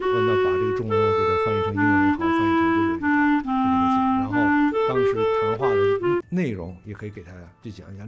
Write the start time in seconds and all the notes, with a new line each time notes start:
0.00 F#4
0.88 A4
1.74 D4
2.17 E4
2.99 D4
3.44 C4
4.29 D4
4.71 A4
4.93 G4
5.14 A4
5.59 G4
5.99 F4